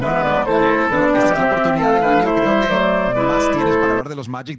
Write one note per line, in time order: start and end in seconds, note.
0.00 0.45 G#3
0.00 0.47 B3
0.00 0.45 B4
0.00 0.22 E5
0.22 0.44 D5
0.45 0.88 A3
0.45 0.90 E4
0.45 1.12 A4
0.45 0.90 C5
0.88 1.33 B3
0.88 1.34 D4
0.88 1.34 D5
1.12 1.77 G4
1.34 2.01 C4
1.34 1.79 C4
1.34 1.79 E5
1.77 2.44 A3
1.77 2.00 A4
1.77 2.25 F5
2.00 2.21 D4
2.00 2.23 B4
2.21 2.66 E4
2.21 3.15 C5
2.21 2.69 E5
2.44 2.66 G3
2.67 3.13 F#3
2.67 3.12 A3
2.67 3.59 D5
3.13 3.57 G#3
3.13 4.01 E4
3.13 3.56 B4
3.56 4.01 A3
3.56 4.01 A4
3.56 4.01 C5